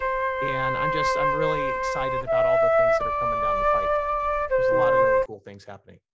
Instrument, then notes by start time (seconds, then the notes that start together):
flute
0.00 C5
2.26 E5
2.99 D5
4.49 C5